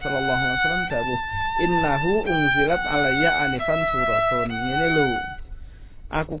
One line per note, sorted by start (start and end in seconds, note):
0.00 0.90 F#5
0.90 2.24 A5
2.26 2.68 G5
2.68 3.58 F#5
3.59 4.48 E5
4.49 5.39 F#5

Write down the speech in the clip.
sallallahu alaihi wasallam dawuh innahu unzilat alayya anifan suratun ngene lho Aku